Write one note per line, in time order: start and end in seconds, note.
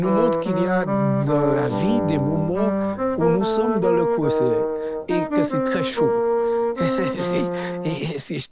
0.02 0.44 E3
0.44 0.85 F#3
0.85 1.26 G3
1.26 1.67 D3
1.67 2.52 G2
2.54 2.96 G3
2.96 3.17 C4
3.19 3.38 A#3
3.38 3.80 A3
3.80 4.19 A#3
4.19 5.04 D#3
5.08 5.29 D#4
5.30 5.49 D4
5.49 5.91 C4
5.95 6.75 A#3
6.75 7.15 C4
7.15 8.00 F3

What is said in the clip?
nous montre qu'il y a dans la vie des moments où nous sommes dans le creuset et que c'est très chaud. C'est-